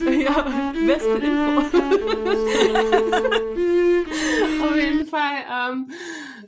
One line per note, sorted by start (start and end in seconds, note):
0.00 0.23 E4
0.23 0.48 D4
0.50 0.74 C#4
0.74 0.99 E4
1.00 1.20 A3
1.20 1.69 D4
1.72 1.97 C#4
2.00 3.56 A3
3.56 4.05 F4
4.06 5.02 D#4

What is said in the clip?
Ja, beste Info. Auf jeden Fall ähm,